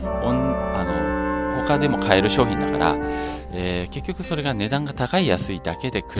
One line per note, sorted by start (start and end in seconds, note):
0.00 1.71 F#3
0.00 0.86 A3
0.00 2.16 A4
0.00 0.84 D5
0.84 3.43 D4
0.84 1.70 C5
1.70 2.54 G3
1.70 2.56 A#4
2.16 2.97 G4
2.54 3.39 D3
2.54 3.41 A4
2.97 3.40 F#4